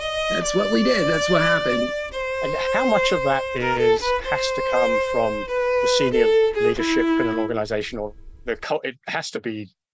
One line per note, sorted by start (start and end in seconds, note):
0.00 0.42 D#5
0.42 2.11 D5
2.11 3.59 C5
3.60 3.78 A#4
3.78 3.99 A4
4.00 4.21 B4
4.23 5.47 C5
5.47 6.11 B4
6.11 6.53 A4
6.54 6.75 G#4
6.78 7.62 E4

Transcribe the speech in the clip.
that's what we did that's what happened and how much of that is has to come from the senior leadership in an organization or the it has to be